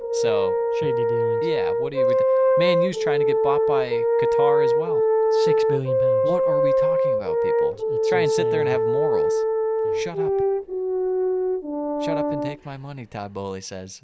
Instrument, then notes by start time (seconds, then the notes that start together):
horn
0.00 A#4
1.94 C5
2.93 A4
3.87 A#4
4.84 A4
5.84 C5
7.24 A#4
7.78 A4
10.13 G4
10.68 F#4
11.62 D4